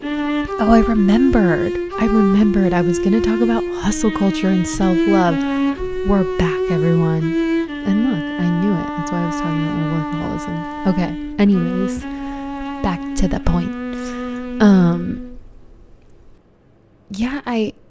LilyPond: \new Staff \with { instrumentName = "viola" } { \time 4/4 \tempo 4 = 125 d'4 g'4 f'2 | g'4 f'2. | dis'2 e'4 cis'4 | fis'2. e'4 |
d'1~ | d'1 | b4 cis'2. | b1 | }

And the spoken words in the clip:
oh, I remembered. I remembered I was going to talk about hustle culture and self-love we're back, everyone. And look, I knew it. That's why I was talking about my workaholism. Okay. Anyways, back to the point. Um yeah, I